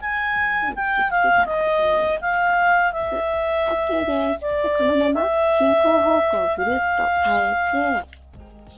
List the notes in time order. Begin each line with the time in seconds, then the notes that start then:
0.00 G#5
0.75 G5
1.10 F5
1.45 D#5
2.21 F5
2.92 E5
4.41 D5
5.14 E5
6.57 F5